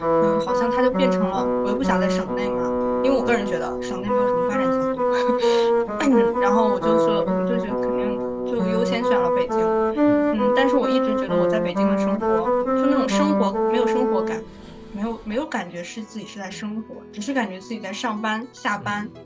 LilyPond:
\new Staff \with { instrumentName = "bassoon" } { \time 4/4 \tempo 4 = 133 e4 b4 fis4 b,4 | fis4 b,2.~ | b,4 b4 c'4 b4 | ais4 gis8 ais8 b4 e4 |
fis4 b,2 fis4 | b4 a4 d'4 b4 | c'4 f4 g4 a8 b8 | c'4 g4 a2 | }